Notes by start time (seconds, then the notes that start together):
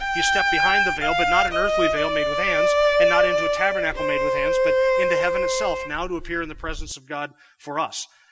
0.00 G5
1.01 F5
1.51 D#5
1.95 D5
3.95 C5